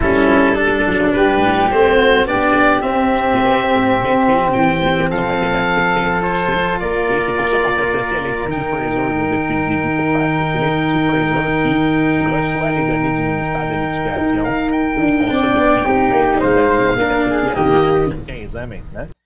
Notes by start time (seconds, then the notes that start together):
0.00 G3 C#4 E4 A4
0.55 D4
0.87 F#3
1.12 G3 G4 B4
1.70 A3 C4 C5
1.95 F#4
2.25 B3 D4 G4 D5
2.81 C4 E5
4.52 E3 G5
5.10 F3 A4 F5
6.21 F4 C5
6.79 A#3 A#4 D5
8.45 D#3 D#4 G5
14.17 D#4
14.43 F5
14.71 G5
14.99 D4
15.27 C4 D4 D5
15.57 B3
15.83 C4 D#4 G4
16.11 A#3
16.39 G#3 C5 F5
16.95 A#3 D4 A#4
17.29 G#4
17.54 D#3 A#3 G4 D#5